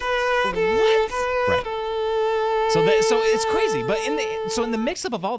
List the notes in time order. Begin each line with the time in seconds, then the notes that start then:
0.00 B4
0.54 A4
1.09 B4
1.64 A4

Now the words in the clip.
What? Right. So that so it's crazy, but in the so in the mix up of all